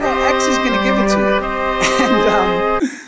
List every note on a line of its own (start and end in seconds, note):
0.00 0.70 C4
0.00 2.10 G4
0.00 1.09 C5
0.00 0.69 D#5
0.70 1.39 G3
0.70 1.41 D5
1.09 1.41 B4
1.39 2.80 C4
1.39 2.80 C5
1.39 2.80 D#5
2.12 2.80 G#4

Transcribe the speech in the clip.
how X is gonna give it to you, and um,